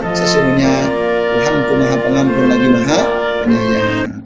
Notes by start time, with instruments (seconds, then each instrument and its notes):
0.00 double bass F3, cello F4, oboe A4, clarinet D#5
0.61 double bass A#3, oboe A#4, clarinet D5
2.25 double bass A3, clarinet C5, oboe C5
2.87 double bass A#3, oboe A#4, clarinet D5
3.46 double bass A3, clarinet C5, oboe C5
3.75 cello D#4